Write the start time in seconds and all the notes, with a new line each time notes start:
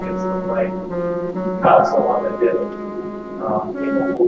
0.00 F#3
0.89 F3
1.34 F#3
1.76 G#3
3.72 C#4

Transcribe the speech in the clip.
gets the blame. God's the one that did it. Um, people will